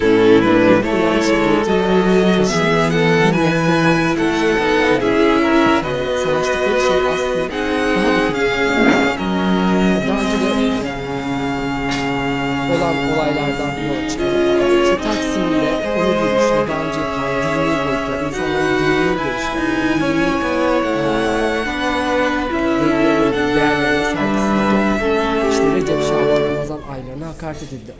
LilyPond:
<<
  \new Staff \with { instrumentName = "violin" } { \time 4/4 \tempo 4 = 72 a'8 b'8 cis''4 dis''4 e''8 fis''8 | gis''4 fis''4 e''4 dis''4~ | dis''4 fis''4 f''4 dis''4~ | dis''4 f''2.~ |
f''4 dis''8 cis''8 dis''2 | e''2 fis''4 gis''4~ | gis''4 fis''2 e''4 | fis''4 e''2 d''4 | }
  \new Staff \with { instrumentName = "violin" } { \time 4/4 e'4 a'2 gis'8 a'8 | b'4 a'4 gis'8 ais'8 b'4~ | b'4 gis'2 ais'4 | gis'1~ |
gis'2. c''4 | cis''2 b'2 | cis''2 b'4. a'8~ | a'4 b'4 a'8 g'8 fis'4 | }
  \new Staff \with { instrumentName = "viola" } { \time 4/4 cis'8 d'8 e'4 fis'4 b4 | e'4. dis'8 e'4 fis'4~ | fis'4 dis'4 cis'2 | c'4 cis'2.~ |
cis'8 dis'8 f'4 dis'4 gis'4~ | gis'2 fis'4 e'4~ | e'2 d'4 e'4 | d'2 cis'4 a4 | }
  \new Staff \with { instrumentName = "cello" } { \time 4/4 a,4 a8 gis8 fis4 e4~ | e4 a8 b8 cis'4 b4~ | b4 c'4 cis'4 fis4 | gis4 cis2.~ |
cis4 cis'4 c'4 gis4 | cis'2 dis'4 e'8 dis'8 | cis'8 b8 a4 b4 cis'4 | d'4 g4 a4 d4 | }
>>